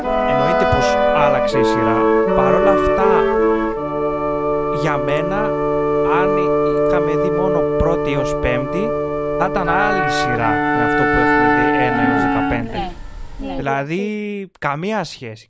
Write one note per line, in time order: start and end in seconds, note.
0.00 1.50 G#3
0.00 1.48 B3
0.00 1.48 B4
0.00 0.78 E5
0.79 1.52 D5
1.48 2.24 A3
1.48 2.24 E4
1.48 9.63 A4
1.48 2.26 C#5
2.24 2.60 F#3
2.24 2.98 F#4
2.24 3.00 D5
2.60 2.97 D3
2.97 3.71 A3
2.97 3.36 G4
2.97 3.74 C#5
3.37 3.71 E4
3.71 12.65 D3
3.71 10.38 F#4
3.71 10.39 D5
9.64 10.38 F#4
10.39 11.89 D4
10.39 12.62 A4
10.39 12.61 F#5
11.89 12.63 C#4